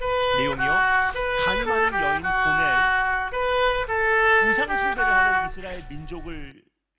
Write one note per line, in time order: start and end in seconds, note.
0.00 0.55 B4
0.57 1.12 F#4
1.14 1.65 B4
1.65 1.91 A4
1.91 2.19 G4
2.23 3.32 F#4
3.32 3.87 B4
3.88 4.68 A4
4.68 4.95 G4
4.96 5.51 F#4